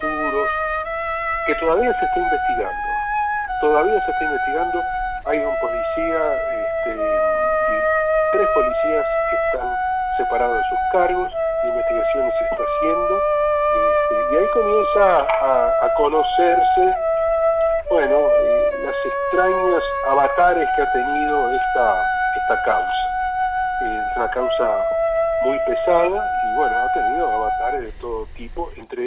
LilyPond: \new Staff \with { instrumentName = "flute" } { \time 4/4 \tempo 4 = 69 dis''4 e''4 fis''4 gis''4 | fis''2 e''2 | dis''2 e''4 fis''4~ | fis''4 e''4. d''4.~ |
d''4. e''4 fis''4 e''8~ | e''8 d''4 cis''2 fis''8~ | fis''1 | e''2 fis''2 | }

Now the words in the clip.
duros que todavía se está investigando. Todavía se está investigando. Hay un policía este, y tres policías que están separados de sus cargos, la investigación se está haciendo, este, y ahí comienza a, conocerse, bueno, eh, las extrañas avatares que ha tenido esta, esta causa. Eh, es una causa muy pesada y bueno, ha tenido avatares de todo tipo, entre